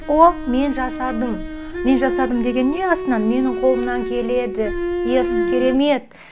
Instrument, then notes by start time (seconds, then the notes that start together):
viola
0.00 D#4
1.73 F4
2.33 F#4
4.63 F4